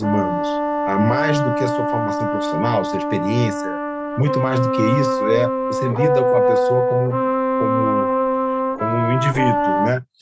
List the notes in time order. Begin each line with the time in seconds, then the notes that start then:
0.01 D4
4.24 C4
5.96 B3
7.10 C4
8.78 E4
9.36 D4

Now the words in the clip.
humanos. Há mais do que a sua formação profissional, sua experiência, muito mais do que isso, é você lida com a pessoa como como como um indivíduo, né?